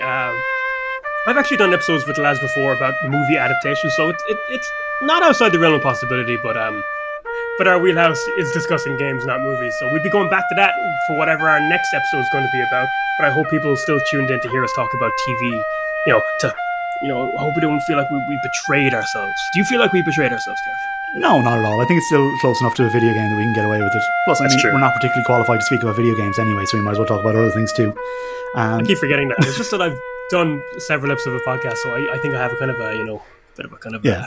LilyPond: \new Staff \with { instrumentName = "trumpet" } { \time 4/4 \tempo 4 = 58 c''4 d''4 dis''4 f''8 dis''8 | d''2. ais'4~ | ais'4 dis''4 f''4 g''4~ | g''4 dis''4 c''4 dis''4 |
f''2 g''2~ | g''8 gis''8 ais''4 gis''4 f''4~ | f''4 cis''4 dis''4 b'4~ | b'2 ais'2 | }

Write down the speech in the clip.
Uh, I've actually done episodes with lads before about movie adaptations, so it's it, it's not outside the realm of possibility. But um, but our wheelhouse is discussing games, not movies. So we'd be going back to that for whatever our next episode is going to be about. But I hope people still tuned in to hear us talk about TV. You know, to you know, I hope we don't feel like we, we betrayed ourselves. Do you feel like we betrayed ourselves, Kev? No, not at all. I think it's still close enough to a video game that we can get away with it. Plus, I That's mean, true. we're not particularly qualified to speak about video games anyway, so we might as well talk about other things too. Um, I keep forgetting that. It's just that I've done several episodes of a podcast, so I, I think I have a kind of a you know bit of a kind of Yeah.